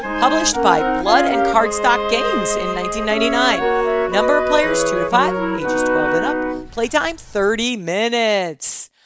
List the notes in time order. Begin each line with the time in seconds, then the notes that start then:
0.00 G#3 D#4 C5 G#5
0.52 A#3 C#4 A#4 F#5
0.77 C4 D#4
1.04 C#4 F4 G#4 F5
1.30 G4 A#4
1.54 G#3 G#4 C5 D#5
3.07 C#4 C#5 E5
3.57 A#3 F#4 F#5
3.84 E5
4.09 B3 B4 D#5
4.60 E3 G#4 C#5
5.10 F#3 F#4 A#4
5.36 E4
5.57 B2 D#4 F#4 B4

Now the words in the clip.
published by Blood and Cardstock Games in 1999. Number of players 2 to 5, ages 12 and up. Playtime 30 minutes.